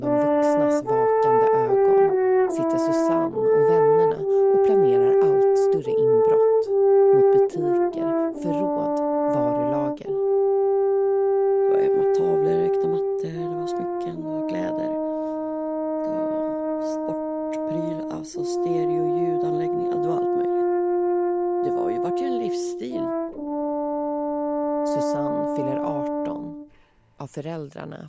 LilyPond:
\new Staff \with { instrumentName = "horn" } { \time 4/4 \tempo 4 = 72 d'4 a'4 g'8 fis'8 e'4 | a'4 g'2 a'4 | g'4 f'8 e'8 d'2 | g'1 |
f'4 dis'2.~ | dis'2 f'2~ | f'2.~ f'8 e'8 | d'1 | }